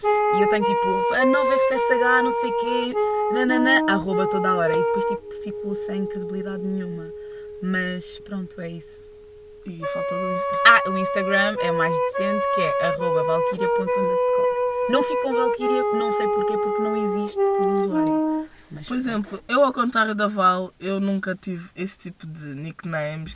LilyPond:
\new Staff \with { instrumentName = "saxophone" } { \time 4/4 \tempo 4 = 104 gis'4 ais'4 c''4 ais'4~ | ais'4 gis'4 dis'4 gis'4 | ais'4 gis'2.~ | gis'1~ |
gis'4 cis''2. | b'4 cis''4. b'4 ais'8 | b'2~ b'8 ais'8 gis'4~ | gis'2 g'4 dis'4 | }